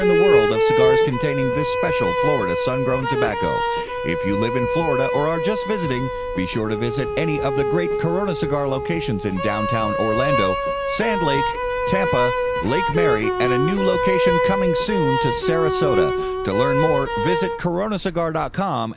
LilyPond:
\new Staff \with { instrumentName = "violin" } { \time 4/4 \tempo 4 = 109 gis'4 a'4 b'2~ | b'4. ais'16 gis'16 ais'4 b'4~ | b'1 | gis'1~ |
gis'4 cis''2. | ais'4 b'2 ais'8 gis'8 | fis'4 b'2 ais'4 | fis'2 b'4 ais'4 | }